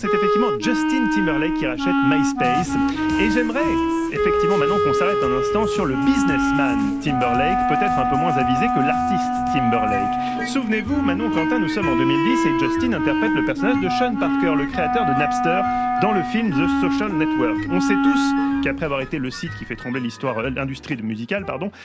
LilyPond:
\new Staff \with { instrumentName = "clarinet" } { \time 4/4 \tempo 4 = 102 gis'4 dis'2 cis'4 | b8 cis'8 dis'4 e'4 gis'4~ | gis'2 cis'2 | b1~ |
b2~ b8 cis'8 dis'4 | e'2 dis'4 cis'8 b8 | cis'4 b2. | cis'4 dis'4 cis'2 | }